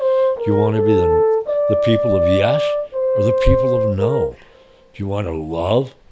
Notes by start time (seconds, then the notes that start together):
0.00 C5
0.37 A#4
0.72 A4
1.46 D5
2.92 C5
3.98 A#4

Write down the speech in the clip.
Do you want to be the, the people of yes or the people of no? Do you want to love